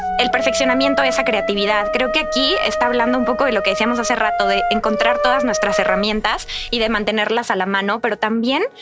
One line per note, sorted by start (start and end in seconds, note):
0.00 0.31 F#5
0.31 1.53 E5
1.53 4.18 D#5
4.18 4.81 F5
4.82 5.44 D5
5.44 6.07 D#5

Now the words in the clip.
el perfeccionamiento de esa creatividad. Creo que aquí está hablando un poco de lo que decíamos hace rato, de encontrar todas nuestras herramientas y de mantenerlas a la mano, pero también